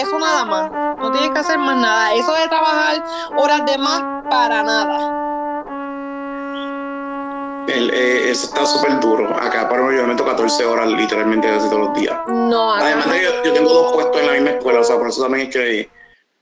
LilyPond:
\new Staff \with { instrumentName = "trombone" } { \time 4/4 \tempo 4 = 127 g'8 f'8 dis'8 d'8 c'4 f'4~ | f'4 e'2 d'4 | cis'4 d'2. | cis'1~ |
cis'2 d'4. e'8 | fis'4 e'4 d'8 e'8 fis'8 e'8 | d'4. e'8 fis'8 e'8 d'8 cis'8 | b2. ais4 | }